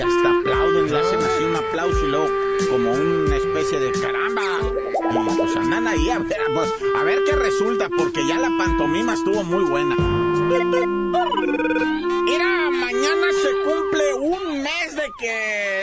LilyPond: \new Staff \with { instrumentName = "clarinet" } { \time 4/4 \tempo 4 = 135 f'4 g'4 a'2 | g'1~ | g'2.~ g'16 e'8.~ | e'2~ e'16 a'4 g'8.~ |
g'4.~ g'16 f'8 e'4.~ e'16~ | e'4~ e'16 f'2~ f'8.~ | f'4. dis'16 d'16 dis'4 f'4~ | f'4 g'2. | }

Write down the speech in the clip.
hasta aplauden y hacen así un aplauso y luego como una especie de caramba. Y pues andan ahí a ver, pues, a ver qué resulta, porque ya la pantomima estuvo muy buena. Mira, mañana se cumple un mes de que